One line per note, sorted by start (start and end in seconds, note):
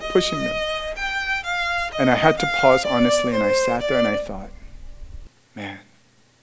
0.00 0.94 D#5
0.96 1.43 G5
1.43 1.90 F5
1.92 2.37 D#5
2.37 2.84 F5
2.84 3.31 D5
3.31 3.78 C5
3.80 4.27 D5